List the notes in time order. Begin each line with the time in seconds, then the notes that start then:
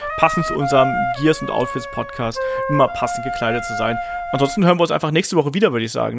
0.00 D#5
0.59 F5
1.14 C#5
2.34 C5
2.86 F5